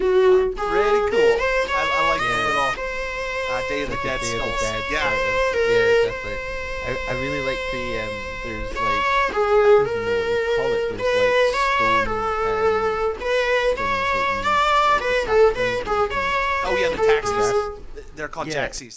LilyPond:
\new Staff \with { instrumentName = "viola" } { \time 4/4 \tempo 4 = 108 fis'4 gis'4 ais'8 c''8 cis''4 | dis''4 c''2 cis''4~ | cis''4 c''4 ais'4 c''4~ | c''2.~ c''8. cis''16~ |
cis''8. gis'4 ais'2 b'16~ | b'8. cis''4 a'2 b'16~ | b'8. cis''4~ cis''16 d''4 b'8 a'8 | b'8 gis'8 cis''4 b'8 a'8 gis'4 | }